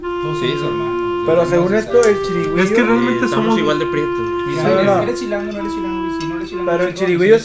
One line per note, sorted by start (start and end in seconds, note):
0.00 1.85 F4
1.88 2.77 G4
2.77 5.54 F4
5.55 6.47 E4
6.49 6.91 F4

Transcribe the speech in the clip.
Todos Sí, somos ¿no? hermanos. Pero según esto, el chirigüillo. Es que realmente Eh, somos- igual de prietos. güey. Mira, No, no, eres, no. eres chilango, no eres chilango, y si no eres chilango. Pero el chirigüillo, sí.